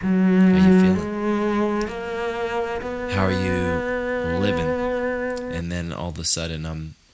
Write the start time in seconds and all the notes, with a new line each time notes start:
0.02 F#3
0.94 G#3
1.87 A#3
2.81 B3